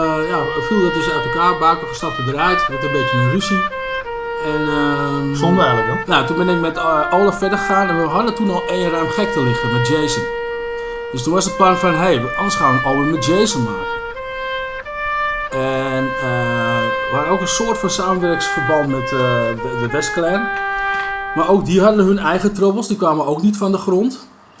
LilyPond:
\new Staff \with { instrumentName = "oboe" } { \time 4/4 \tempo 4 = 89 ais'2. dis''8 d''8 | c''4 d''8 c''8 ais'2 | a'4 ais'4 f'4 g'4 | ais'1~ |
ais'4 c''4 d''4. c''8 | ais'4 c''4 d''4 c''4~ | c''2. g'4 | c''4 ais'8 gis'8 g'2 | }